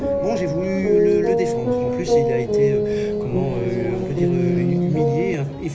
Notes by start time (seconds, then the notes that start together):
0.00 C#4
0.83 G#3
1.23 A#3
1.64 B3
2.07 A#3
2.46 G#3
3.32 F#3
4.15 F3
4.94 A#3